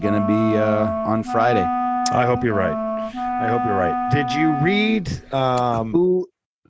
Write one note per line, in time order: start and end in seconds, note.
0.00 1.23 A3
1.23 2.47 B3
2.47 3.11 A3
3.13 5.02 B3